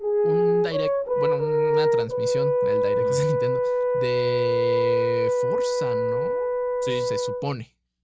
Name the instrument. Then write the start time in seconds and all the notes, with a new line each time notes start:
horn
0.00 G#4
0.71 C#5
1.06 B4
1.39 A#4
2.09 B4